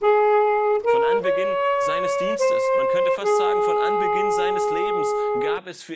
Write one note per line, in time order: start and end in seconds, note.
0.01 0.81 G#4
0.83 1.21 A#4
1.21 2.38 C#5
2.38 3.18 C5
3.20 5.58 G#4